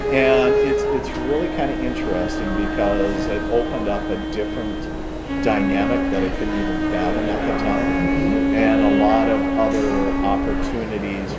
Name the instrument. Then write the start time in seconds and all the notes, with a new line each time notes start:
viola
0.00 G#4
1.09 D#4
5.26 C#4
6.32 D#4
7.37 C#4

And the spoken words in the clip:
And it's it's really kind of interesting because it opened up a different dynamic that I couldn't even fathom at the time, and a lot of other opportunities